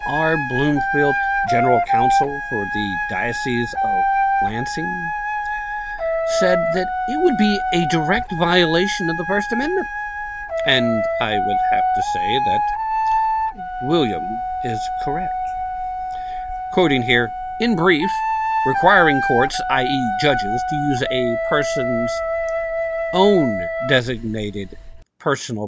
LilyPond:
\new Staff \with { instrumentName = "flute" } { \time 4/4 \tempo 4 = 80 gis''4 g''4 f''8 g''8 gis''4~ | gis''4 g''4 gis''2 | e''4 fis''2 gis''4~ | gis''2 e''4 fis''4 |
gis''4 a''4 fis''2~ | fis''1 | a''4 g''4 fis''2 | e''1 | }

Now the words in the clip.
R. Bloomfield, General Counsel for the Diocese of Lansing, said that it would be a direct violation of the First Amendment. And I would have to say that William is correct. Quoting here, in brief, requiring courts, i.e., judges, to use a person's own designated personal